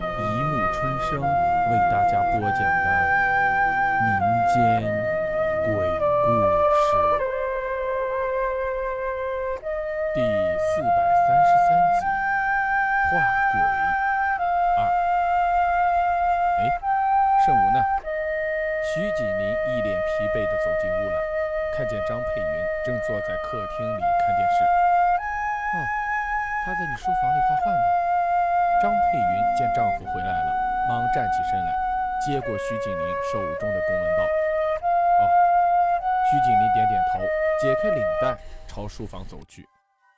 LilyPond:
\new Staff \with { instrumentName = "flute" } { \time 4/4 \tempo 4 = 50 dis''4 f''4 g''4. f''8 | dis''4 d''4 c''2 | dis''4 f''4 g''2 | f''2 g''4 dis''4~ |
dis''1 | f''4 gis''4. fis''8 f''4~ | f''4 fis''2 cis''4 | dis''4 f''4 fis''4 dis''4 | }